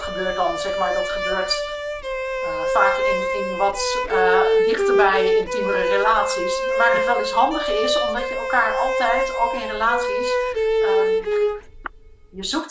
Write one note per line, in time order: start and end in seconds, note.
0.00 2.02 D5
2.02 3.72 C5
3.73 4.08 B4
4.09 4.77 A4
4.77 5.11 G4
5.12 5.46 A4
5.46 6.14 B4
6.14 7.50 C5
7.50 8.16 D5
8.16 9.86 C5
9.86 10.54 B4
10.54 11.22 A4
11.24 11.58 G#4